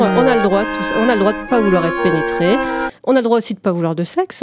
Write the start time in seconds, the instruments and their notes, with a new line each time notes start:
0.00 bassoon D#3, clarinet A#4, oboe D#5, flute G5
0.24 oboe C#5
0.48 bassoon G#3, clarinet D#4, oboe C5, flute G#5
1.47 bassoon C#4, clarinet F4, oboe C#5
1.70 bassoon C4
1.95 bassoon A#3, flute G5
2.42 bassoon C4, clarinet E4, oboe C5
2.67 oboe A#4